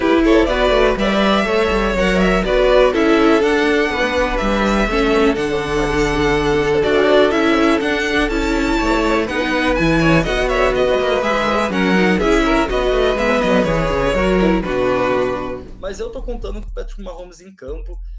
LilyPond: <<
  \new Staff \with { instrumentName = "violin" } { \time 4/4 \tempo 4 = 123 b'8 cis''8 d''4 e''2 | fis''8 e''8 d''4 e''4 fis''4~ | fis''4 e''2 fis''4~ | fis''2 d''4 e''4 |
fis''4 a''2 fis''4 | gis''4 fis''8 e''8 dis''4 e''4 | fis''4 e''4 dis''4 e''8 dis''8 | cis''2 b'2 | }
  \new Staff \with { instrumentName = "violin" } { \time 4/4 g'8 a'8 b'4 d''4 cis''4~ | cis''4 b'4 a'2 | b'2 a'2~ | a'1~ |
a'2 cis''4 b'4~ | b'8 cis''8 dis''8 cis''8 b'2 | ais'4 gis'8 ais'8 b'2~ | b'4 ais'4 fis'2 | }
  \new Staff \with { instrumentName = "viola" } { \time 4/4 e'4 fis'4 b'4 a'4 | ais'4 fis'4 e'4 d'4~ | d'2 cis'4 d'4~ | d'2 fis'4 e'4 |
d'4 e'2 dis'4 | e'4 fis'2 gis'4 | cis'8 dis'8 e'4 fis'4 b4 | gis'4 fis'8 e'8 d'2 | }
  \new Staff \with { instrumentName = "cello" } { \time 4/4 e'4 b8 a8 g4 a8 g8 | fis4 b4 cis'4 d'4 | b4 g4 a4 d4~ | d2 d'4 cis'4 |
d'4 cis'4 a4 b4 | e4 b4. ais8 gis4 | fis4 cis'4 b8 a8 gis8 fis8 | e8 cis8 fis4 b,2 | }
>>